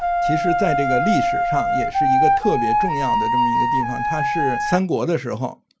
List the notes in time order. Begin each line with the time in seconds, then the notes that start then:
0.00 F5
1.91 G5
2.41 G#5
2.87 A#5
3.82 G#5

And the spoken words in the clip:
其实在这个历史上也是一个特别重要的这么一个地方。它是三国的时候